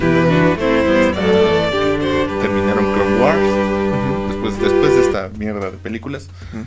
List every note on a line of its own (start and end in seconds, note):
0.00 0.56 E3
0.00 0.27 E4
0.00 0.28 G4
0.00 0.57 B4
0.27 0.56 D4
0.27 0.57 F#4
0.56 0.84 A3
0.56 0.86 C4
0.56 1.17 E4
0.56 1.12 C5
0.85 1.13 G3
0.85 1.15 B3
1.12 1.42 F#3
1.12 1.71 A3
1.12 1.71 A4
1.12 1.98 D5
1.46 1.71 E3
1.71 2.28 D3
1.71 4.57 D4
1.71 2.00 G4
2.01 2.27 F#4
2.01 2.27 C5
2.27 5.14 G3
2.27 4.55 G4
2.27 4.56 B4
4.57 5.14 F4
4.57 5.14 G4
4.57 5.14 B4